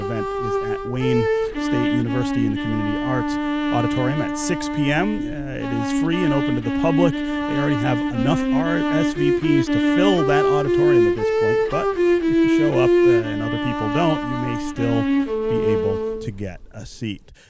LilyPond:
\new Staff \with { instrumentName = "viola" } { \time 4/4 \tempo 4 = 118 g'2 a'4 d'4 | cis'4 d'2.~ | d'2. cis'4 | d'4 cis'4 d'2 |
c'4 d'4 f'8 e'8 d'4 | g'4 f'4 a'4 g'8 f'8 | e'4 f'4 d'2~ | d'4 cis'4 a2 | }